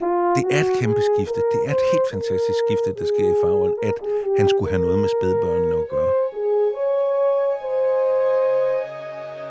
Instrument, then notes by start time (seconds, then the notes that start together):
horn
0.00 F4
0.42 F#4
0.82 G#4
1.27 A#4
1.69 C5
2.11 A#4
2.95 G#4
3.77 A#4
4.01 G#4
4.22 G4
4.62 A#4
5.89 C5
6.32 G#4
6.74 C#5
7.61 C5